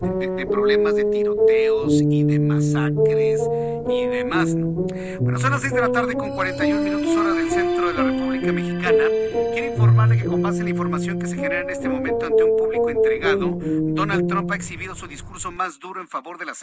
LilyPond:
\new Staff \with { instrumentName = "tuba" } { \time 4/4 \tempo 4 = 132 fis4 gis2 a4 | d2~ d8 a4 ais8~ | ais8 b4 e4 fis4 b,8~ | b,8 b4 cis'4 d'4 e'8~ |
e'8 f'4 c'4 f4 a8~ | a8 ais4 ais,4 f4.~ | f4 cis'4 c'8 ais8 a4 | ais8 a8 g8 f8 dis4 f4 | }